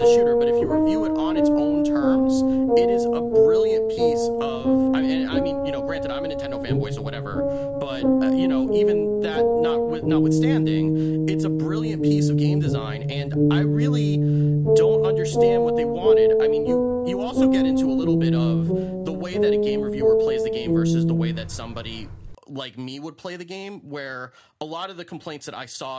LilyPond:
\new Staff \with { instrumentName = "tuba" } { \time 4/4 \tempo 4 = 90 ais4 dis'4 d'4 c'4 | ais4 a4 ais4 c'4 | cis'2 cis4 cis'4 | c'4 gis4 ais4 dis4~ |
dis2 d4 cis4 | d2 a4 ais4 | a4 b4 c'4 e4 | fis4 gis4 a4 e4 | }